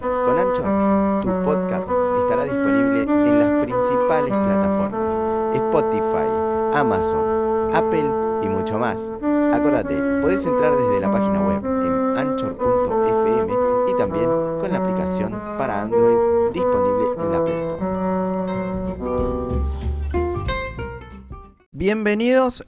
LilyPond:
\new Staff \with { instrumentName = "bassoon" } { \time 4/4 \tempo 4 = 98 b4 g4 fis4 b4 | cis'4 d'4 b4 g4 | a1~ | a2. d'4 |
cis'4 b4 g4 c'4~ | c'8 b8 a4 b4 e4 | fis4 gis4 ais4 b4 | e4 fis2 b,4 | }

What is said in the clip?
Con Anchor, tu podcast estará disponible en las principales plataformas, Spotify, Amazon, Apple y mucho más. Acordate, podés entrar desde la página web en anchor.fm y también con la aplicación para Android disponible en la Play Store. Bienvenidos,